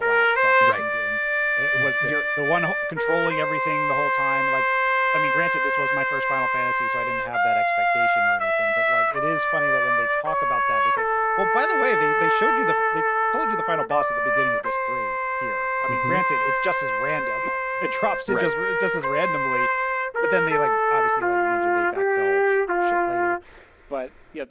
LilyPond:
\new Staff \with { instrumentName = "trumpet" } { \time 4/4 \tempo 4 = 82 ais'8 c''8 d''2. | ais'8 c''2.~ c''8~ | c''2 f''4. e''8~ | e''8 d''4. cis''4 a'4~ |
a'2. d''4 | c''1~ | c''4 ais'4 c''4. ais'8 | a'4 f'4 g'4 f'4 | }